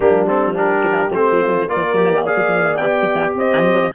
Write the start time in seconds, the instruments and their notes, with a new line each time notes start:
0.00 tuba G3, trombone A#3, horn D4, trumpet G4
0.26 trombone C4, trumpet A4
0.55 trombone D4, horn G4, trumpet A#4
1.12 tuba A3, trombone C4, trumpet C5
1.39 horn F4
1.68 tuba A#3, trombone F4, horn A#4, trumpet D5
1.96 trombone G4
2.25 trombone G#4, horn D5, trumpet F5
2.77 tuba B3, trombone G4, trumpet G5
3.34 tuba C4, horn C5, trumpet D#5